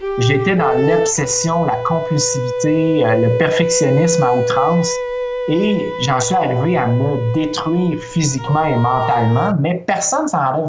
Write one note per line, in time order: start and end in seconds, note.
0.00 0.56 G4
0.56 1.14 A4
1.15 8.37 B4
8.37 9.51 A#4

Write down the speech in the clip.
j'étais dans l'obsession, la compulsivité, euh, le perfectionnisme à outrance. Et j'en suis arrivé à me détruire physiquement et mentalement, mais personne ne s'en rendait